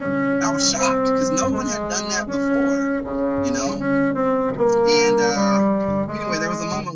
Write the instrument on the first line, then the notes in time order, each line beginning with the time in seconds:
bassoon
0.00 C#4
0.77 C4
1.51 G#3
2.26 C#4
3.04 C#3
3.79 C#4
4.14 C4
4.57 A#3
5.34 G3
6.06 G#3